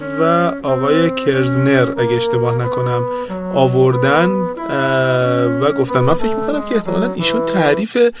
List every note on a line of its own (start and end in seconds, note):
0.00 0.61 C#4
0.66 1.31 C4
1.31 1.95 C#4
1.95 2.60 A#3
2.61 3.26 B3
3.28 3.90 F#3
3.90 4.55 B3
4.56 5.19 E4
5.19 5.85 C#4
5.87 6.18 B3
6.18 6.51 A3
6.51 6.83 G#3
6.84 7.17 F#3
7.17 7.83 E3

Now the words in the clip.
و آقای کرزنر اگه اشتباه نکنم آوردن و گفتن. من فکر می‌کنم که احتمالا ایشون تعریف